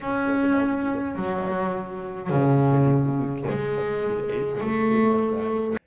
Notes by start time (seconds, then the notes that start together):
0.00 C#4
1.15 F#3
2.29 C#3
3.49 G#3
4.60 A3